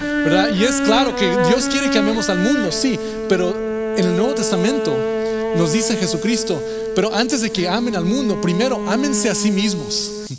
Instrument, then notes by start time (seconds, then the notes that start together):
cello
0.00 D4
0.57 C#4
1.10 B3
1.59 C#4
2.15 D4
2.69 A3
7.59 G#3